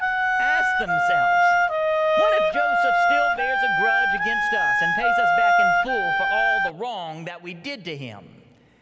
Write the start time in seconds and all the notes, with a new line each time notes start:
0.00 F#5
0.86 F5
1.69 D#5
2.53 F5
3.37 G5
4.18 G#5
5.01 F5
5.86 G5